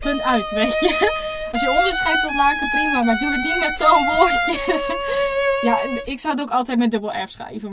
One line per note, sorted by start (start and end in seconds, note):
0.01 1.53 D#5
1.54 1.91 F5
1.91 2.28 F#5
2.28 3.02 G#5
3.02 3.78 F#5
3.79 4.53 F5
4.53 6.05 C#5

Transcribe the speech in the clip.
Punt uit, weet je. Als je onderscheid wilt maken, prima. Maar doe het niet met zo'n woordje. ja, ik zou het ook altijd met dubbel F schrijven.